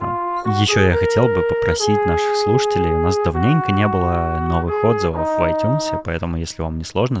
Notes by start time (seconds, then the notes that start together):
0.00 F4
0.44 F#4
0.68 G#4
0.91 A#4
1.79 G#4
3.33 F#4
4.67 G#4
5.16 D#4